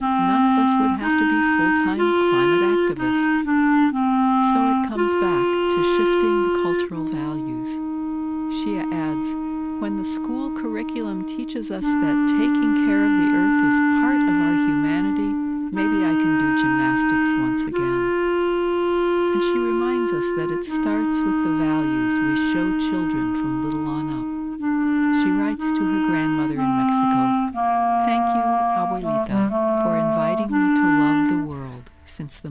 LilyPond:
\new Staff \with { instrumentName = "clarinet" } { \time 4/4 \tempo 4 = 61 c'4 dis'4 f'4 dis'8 d'8 | c'4 f'2 dis'4~ | dis'1 | d'1 |
dis'2 f'2~ | f'4 dis'2.~ | dis'4 d'4 dis'4 c'4 | ais4. a16 g16 a4 d'4 | }